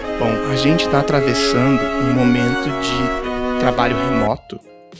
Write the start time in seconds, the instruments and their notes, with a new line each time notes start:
0.00 cello C4, viola D#4, violin G#4 D#5
1.08 viola C#4, cello C#4, violin E5
2.15 cello A#3, violin F#4 F#5
2.68 violin E5
3.21 viola B3, cello B3, violin D#5
3.75 viola C#4, violin E5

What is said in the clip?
Bom, a gente está atravessando um momento de trabalho remoto,